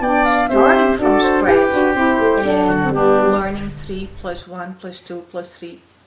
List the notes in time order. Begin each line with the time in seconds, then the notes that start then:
0.00 B3 D4 D5 G5
0.24 F5
0.47 C4 G4 C5 E5
0.97 D4 F#4 A4 D5
1.22 C5
1.43 E4 G4 B4
1.70 D4 F#4
1.94 C4 E4 C5
2.19 A3
2.42 D4 A4
2.67 D3 F#4
2.82 C4
2.90 G3 B3 D4 G4